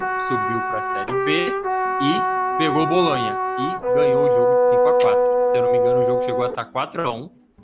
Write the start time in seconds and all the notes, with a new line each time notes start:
0.00 F#4
1.09 G4
1.63 F#4
3.81 B3